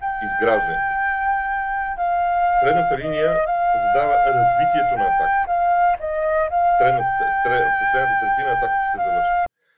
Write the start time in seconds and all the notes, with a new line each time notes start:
0.00 G5
1.97 F5
3.00 D#5
3.46 F5
4.96 G5
5.46 F5
5.99 D#5
6.49 F5
6.98 G5
8.97 F5